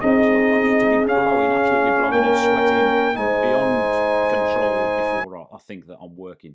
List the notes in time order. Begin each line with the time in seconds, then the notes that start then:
0.00 C4 D#4 G#4 D#5
1.05 C#4 F5
2.10 A#3 A#4 G5
3.14 G#3 D#4 C5 G#5